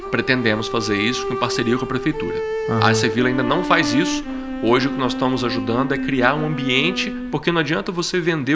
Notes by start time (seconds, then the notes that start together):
0.00 G4
2.12 A4
3.17 D4
4.23 C4
6.34 B3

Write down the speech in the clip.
pretendemos fazer isso em parceria com a prefeitura. Aham. A Sevilla ainda não faz isso. Hoje o que nós estamos ajudando é criar um ambiente, porque não adianta você vender